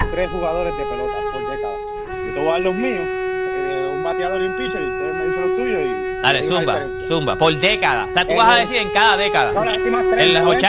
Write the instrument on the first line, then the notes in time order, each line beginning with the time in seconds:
cello
0.00 G#4
2.07 F#4
8.53 G#4
9.58 F#4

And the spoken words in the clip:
tres jugadores de pelota por década. Yo te voy a dar los míos, eh, un bateador y un pitcher, y ustedes me dicen los tuyos y... Dale, zumba, zumba. Por década. O sea, tú En vas a el- decir en cada década. No, las últimas tres. En los 90,